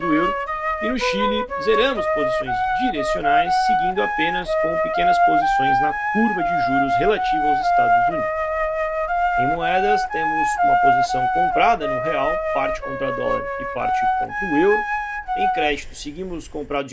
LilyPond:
\new Staff \with { instrumentName = "flute" } { \time 4/4 \tempo 4 = 122 cis''4 dis''4 b'4 cis''4 | dis''4 fis''4 dis''8 f''8 fis''4 | gis''4 dis''4 f''4 g''4 | gis''4 f''4. fis''4 f''8~ |
f''8 dis''2 f''4 fis''8~ | fis''8 gis''4 f''4 fis''4 f''8 | dis''2 cis''2 | fis''4 gis''2 fis''4 | }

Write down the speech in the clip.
do euro E no Chile, zeramos posições direcionais, seguindo apenas com pequenas posições na curva de juros relativa aos Estados Unidos. Em moedas, temos uma posição comprada no real, parte contra dólar e parte contra o euro. Em crédito, seguimos comprados